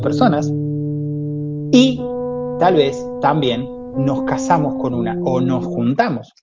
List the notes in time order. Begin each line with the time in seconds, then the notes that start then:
0.00 D3
1.97 B3
3.93 C4
4.91 F3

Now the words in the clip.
personas y tal vez también nos casamos con una, o nos juntamos,